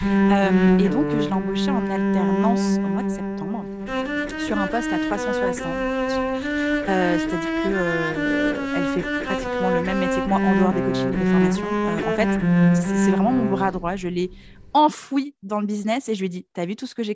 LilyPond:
\new Staff \with { instrumentName = "cello" } { \time 4/4 \tempo 4 = 140 g4 fis4 d4 g4~ | g1~ | g4 c'8 d'8 dis'8 d'8 dis'4 | b4 c'2 d'4 |
dis'4 e'4 f'4 d'4 | cis'4 d'8 c'8 b4 c'4 | g4 c4 fis4 gis4 | a8 g8 f4 g4 c4 | }